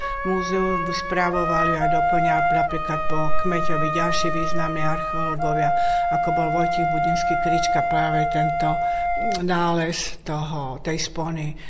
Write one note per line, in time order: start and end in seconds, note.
0.00 1.31 C#5
1.31 1.76 D#5
1.79 2.67 F5
2.67 5.36 D#5
5.37 9.40 F5